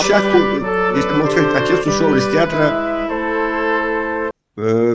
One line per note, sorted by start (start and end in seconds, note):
0.00 0.60 G3
0.00 0.63 G4
0.00 0.60 B4
0.00 2.47 D5
0.60 1.21 F#3
0.60 0.93 A4
0.60 1.24 A4
0.93 1.24 B4
1.21 1.82 D3
1.21 1.54 G4
1.21 1.86 C5
1.54 1.84 F#4
1.84 2.45 G3
1.84 2.46 G4
1.84 3.08 B4
2.45 3.07 G#3
2.45 4.31 E4
2.45 3.09 E5
3.08 4.31 A3
3.08 4.31 A4
3.08 4.31 C5